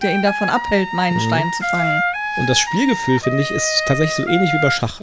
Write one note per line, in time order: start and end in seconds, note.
0.00 0.25 G5
0.25 0.52 G#5
0.54 1.61 A#5
1.61 2.13 F5
2.13 2.66 G#5
2.66 3.20 A#5
3.22 4.25 D#5
4.25 4.79 F5